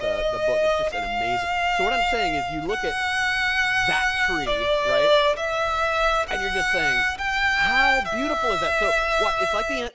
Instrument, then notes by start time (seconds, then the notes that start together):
violin
0.00 D#5
0.92 F5
2.68 F#5
4.46 D5
5.36 E5
6.28 F#5
7.18 G5
8.04 E5